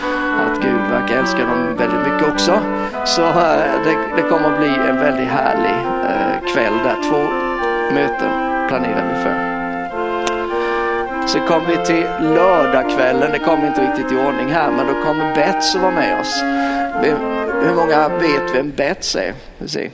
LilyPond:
<<
  \new Staff \with { instrumentName = "flute" } { \time 4/4 \tempo 4 = 103 b'2 cis''4 d''4 | b'4 e''4 c''4 d''4 | e''4 f''4 g''4 a''4~ | a''4 g''2 f''4~ |
f''2 g''2 | f''2. g''4 | gis''2 g''4 gis''4 | f''4. dis''8 cis''4 c''4 | }
  \new Staff \with { instrumentName = "oboe" } { \time 4/4 fis'4 g'2 a'4 | g'8 a'8 b'4 a'4. g'8~ | g'4 a'4 ais'4 c''4 | d''2 c''8 g'8 a'4~ |
a'4 c''4 d''4 c''4~ | c''4 d''4 ais'2 | c''4 ais'2 gis'4~ | gis'4 f'8 c''8 f'8 g'8 a'4 | }
  \new Staff \with { instrumentName = "clarinet" } { \time 4/4 d'2 e'4 d'4~ | d'4 b4 e'4 d'4 | c'4. f'4 e'8 f'4~ | f'2 e'4 c'4~ |
c'4 f'2 e'4 | a'4 ais'4 f'8 d'8 dis'4~ | dis'4 f'4 dis'2 | cis'4 c'4 cis'8 dis'8 f'4 | }
  \new Staff \with { instrumentName = "bassoon" } { \time 4/4 b8 a8 g4 fis8 e8 fis4 | g4 gis4 a4 b4 | c'4 a4 c'4 f'8 e'8 | d'8 c'8 ais4 c'4 f4~ |
f4 a4 ais4 c'4 | f4 ais8 c'8 d'8 ais8 dis'8 d'8 | c'4 d'4 dis'4 c'4 | cis'4 a4 ais4 f4 | }
>>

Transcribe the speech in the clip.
att Gud verkar älska dem väldigt mycket också. Så eh, det, det kommer att bli en väldigt härlig eh, kväll där. Två möten planerar vi för. Så kommer vi till lördagskvällen, det kommer inte riktigt i ordning här, men då kommer Bets att vara med oss. Hur många vet vem Bets är?